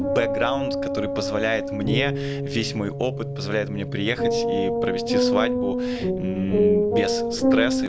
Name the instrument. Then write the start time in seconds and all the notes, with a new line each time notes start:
tuba
0.00 C#4
1.86 C#3
4.17 A#3
5.09 B3
6.02 F#3
6.50 G#3
6.91 A#3
7.41 C4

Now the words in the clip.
бэкграунд, который позволяет мне, весь мой опыт позволяет мне приехать и провести свадьбу без стресса, и